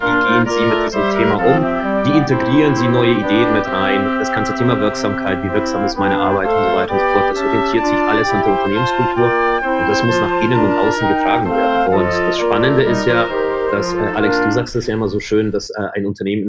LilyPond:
<<
  \new Staff \with { instrumentName = "flute" } { \time 4/4 \tempo 4 = 131 ais'8 c''8 d''4 e''4 f''8 e''8 | d''4 c''2 d''4 | e''1~ | e''8 f''8 g''8 f''16 g''16 f''4 g''4 |
a''2 g''4 a''4 | g''2 a''2 | g''4 f''4 dis''4 d''4 | dis''8 d''8 c''2 ais'4 | }
  \new Staff \with { instrumentName = "oboe" } { \time 4/4 f'4 ais'4 c''8 ais'8 a'8 g'8~ | g'1~ | g'1~ | g'2 c''4 d''4 |
e''4 d''4. c''4. | d''4 c''2 ais'4~ | ais'4 c''4 a'4 ais'4~ | ais'2~ ais'8 a'8 f'4 | }
  \new Staff \with { instrumentName = "clarinet" } { \time 4/4 d'8 dis'8 f'4 g'4 c'4~ | c'8 b8 e'2 d'4 | c'1 | e'4 d'4 a'4 g'4~ |
g'4 f'4 g'4 f'4~ | f'4 e'4 f'2 | dis'4 c'4 f'2 | dis'8 f'8 g'4 f'8. dis'16 d'4 | }
  \new Staff \with { instrumentName = "bassoon" } { \time 4/4 ais,4 ais8 a8 g4 f4 | g4 c4 c'4 b4 | c'2 c2 | c'4 b4 a4 b4 |
cis'4 d'4 e'4 f'4 | ais4 c'4 f4 d'4 | dis'4 a4 f4 ais8 a8 | g8 f8 dis4 f4 ais,4 | }
>>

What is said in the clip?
Wie gehen sie mit diesem Thema um? Wie integrieren sie neue Ideen mit rein? Das ganze Thema Wirksamkeit, wie wirksam ist meine Arbeit und so weiter und so fort. Das orientiert sich alles an der Unternehmenskultur und das muss nach innen und außen getragen werden. Und das Spannende ist ja, dass, äh, Alex, du sagst es ja immer so schön, dass äh, ein Unternehmen in